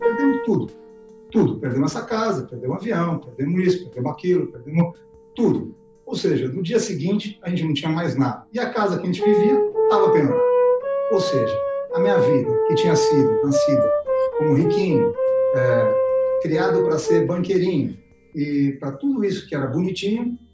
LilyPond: \new Staff \with { instrumentName = "horn" } { \time 4/4 \tempo 4 = 111 ais'4 a'2.~ | a'1~ | a'1~ | a'1~ |
a'4 gis'4 a'4 b'4 | cis''2 b'4 a'4~ | a'4 d''4 c''8 ais'8 gis'8 ais'8 | c''2~ c''8 ais'4 a'8 | }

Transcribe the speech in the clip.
Perdemos tudo. Tudo. Perdemos essa casa, perdemos um avião, perdemos isso, perdemos aquilo, perdemos tudo. Ou seja, no dia seguinte a gente não tinha mais nada. E a casa que a gente vivia estava penhorada. Ou seja, a minha vida, que tinha sido nascida como riquinho, é, criado para ser banqueirinho, e para tudo isso que era bonitinho,